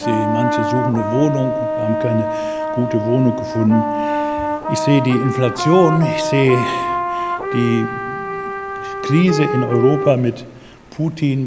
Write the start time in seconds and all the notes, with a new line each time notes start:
0.00 D4
0.95 D#4
3.68 D4
4.63 D#4
5.09 G4
5.57 F4
6.00 D#4
6.47 F4
7.41 G4
9.26 G#4
9.69 G4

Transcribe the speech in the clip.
sehe, manche suchen eine Wohnung und haben keine gute Wohnung gefunden. Ich sehe die Inflation, ich sehe die Krise in Europa mit Putin,